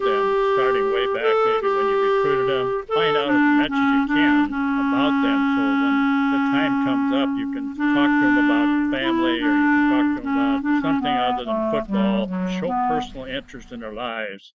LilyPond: \new Staff \with { instrumentName = "clarinet" } { \time 4/4 \tempo 4 = 147 g'2. a'4 | g'2. a'4 | d'4 cis'4 d'4 cis'4~ | cis'1~ |
cis'2. d'4~ | d'2 e'4 d'4~ | d'4 cis'4 d'8 cis'8 b4 | a4 g4 fis4 b4 | }